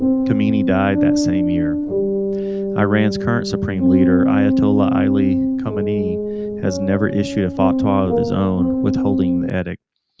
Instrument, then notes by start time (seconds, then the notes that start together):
tuba
0.00 C4
0.92 D4
1.89 G3
3.78 C4
5.67 G#3
6.62 C#4
7.58 C4
8.09 A#3
8.56 C4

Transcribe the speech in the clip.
Khomeini died that same year. Iran's current supreme leader, Ayatollah Ali Khamenei, has never issued a fatwa of his own withholding the edict,